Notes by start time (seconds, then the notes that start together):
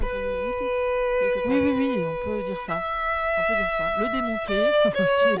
0.02 B4
2.67 E5
4.48 D5
4.94 C#5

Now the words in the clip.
à son humanité, quelque part. Oui, oui, oui, on peut dire ça. On peut dire ça. Le démonter, ce qui n'est